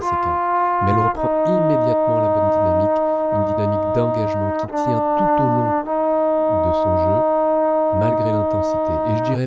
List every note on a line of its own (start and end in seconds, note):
0.00 1.15 F4
1.15 4.68 D#4
4.68 5.84 D4
5.84 9.37 D#4